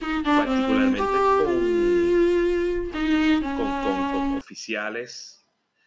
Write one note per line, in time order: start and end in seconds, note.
0.01 0.24 D#4
0.24 0.45 D4
0.45 0.94 C4
0.98 1.44 G4
1.44 2.91 F4
2.94 3.41 D#4
3.41 4.39 C#4